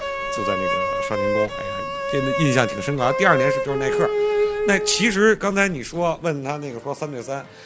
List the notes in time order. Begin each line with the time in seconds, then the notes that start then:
0.00 C#5
1.10 C5
1.48 C#5
2.98 C5
3.66 G#4